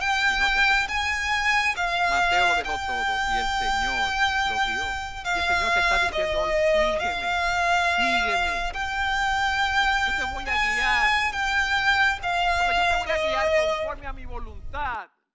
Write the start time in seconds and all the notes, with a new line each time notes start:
0.00 G5
0.88 G#5
1.76 F5
2.64 G5
5.24 F5
6.12 D#5
6.99 F5
8.73 G5
10.45 G#5
11.32 G5
12.22 F5
13.06 D#5